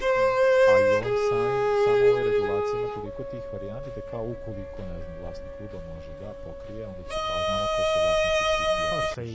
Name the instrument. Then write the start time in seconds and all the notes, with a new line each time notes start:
violin
0.00 C5
1.03 G#4
3.04 C#5
7.10 D#5